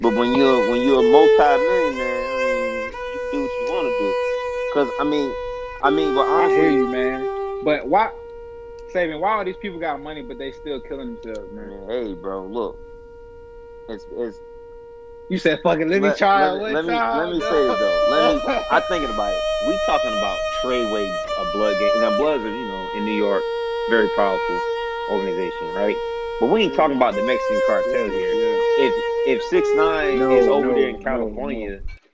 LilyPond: \new Staff \with { instrumentName = "violin" } { \time 4/4 \tempo 4 = 62 b'4 a'8 b'8 c''4 b'4~ | b'2 g'2 | ais'1~ | ais'1~ |
ais'2 d''4 dis''4~ | dis''2 d''4 ais'4~ | ais'1 | c''4 ais'4. gis'8 g'4 | }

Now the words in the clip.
But when you're when you're a multi-millionaire, I mean, you can do what you want to do. Cause I mean, I mean, but I hear honestly, you, man. But why, saving? Why all these people got money, but they still killing themselves, I man? hey, bro, look, it's it's. You said, "Fuck it, let, me try let, let me time." let me say this though. Let me. I'm thinking about it. We talking about Treyway, a blood gang. Now, Bloods are you know in New York, very powerful organization, right? But we ain't talking mm-hmm. about the Mexican cartel here. Yeah. if if six nine No, is over no, there in no, California,